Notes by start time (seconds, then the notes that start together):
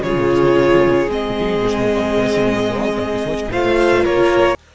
0.00 C#3 F4 G#4 C#5
1.07 G#3 C4 D#5
3.51 A3 F4 C5 F5
4.04 A#3 A#4 C#5